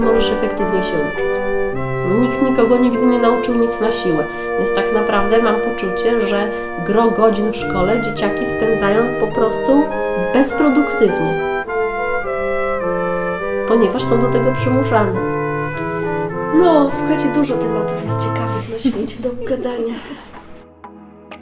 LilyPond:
<<
  \new Staff \with { instrumentName = "trumpet" } { \time 4/4 \tempo 4 = 103 g'4 d''2 e''4~ | e''4 c''4 d''2~ | d''1~ | d''4 f''4 dis''2 |
ais''4 gis''4 f''4 g''4 | f''4 e''4 d''2 | c''2 b'2 | a'4 b'4 gis'4 a'4 | }
  \new Staff \with { instrumentName = "horn" } { \time 4/4 d'2 g'2~ | g'4 f'2.~ | f'1~ | f'2 g'2 |
ais'4 c''4 ais'8 gis'8 g'4 | a'8 b'8 c''2 b'4 | g'4 a'2 gis'4 | a'4 f'4 e'2 | }
  \new Staff \with { instrumentName = "trombone" } { \time 4/4 b4 a4 b4 c'4~ | c'2 ais2~ | ais1~ | ais1 |
dis'2 cis'4 d'8 e'8 | f'4 g'4 a'4 g'8 f'8 | e'2 f'4 e'8 d'8 | c'4 d'4 b4 c'4 | }
  \new Staff \with { instrumentName = "tuba" } { \time 4/4 g4 fis4 g4 c4 | c'4 a4 ais2~ | ais1~ | ais4 d4 dis2 |
g4 gis4 ais4 b4 | a4 g4 f4 g4 | c4 a,4 d4 e4 | f4 d4 e4 a,4 | }
>>